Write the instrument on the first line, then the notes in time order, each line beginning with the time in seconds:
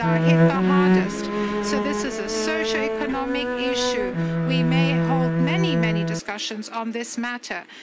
cello
0.01 E3
0.53 F#3
1.03 G#3
2.05 A3
3.12 B3
4.13 E3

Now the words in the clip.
are hit the hardest. So this is a socio-economic issue. We may hold many, many discussions on this matter.